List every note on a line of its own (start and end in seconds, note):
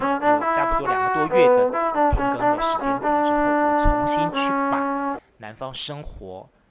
0.00 0.21 C#4
0.21 0.40 D4
0.40 0.84 E4
0.86 1.29 F#4
1.29 1.73 B3
1.73 1.94 E4
1.94 2.15 D4
2.17 2.38 C#4
2.40 2.57 D4
2.57 2.79 E4
2.79 3.01 C#4
3.03 4.32 D4
4.32 5.18 C#4